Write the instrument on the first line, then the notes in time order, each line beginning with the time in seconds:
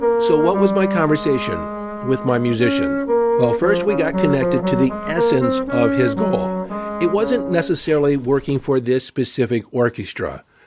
bassoon
0.00 A#3
0.52 G3
1.05 G#3
2.58 C#4
3.07 A#3
3.61 F3
3.86 C#3
4.12 F#3
4.39 F3
4.61 F#3
4.88 G#3
5.15 A#3
5.39 C4
5.66 C#4
6.15 F#3
6.68 G#3
7.17 C#3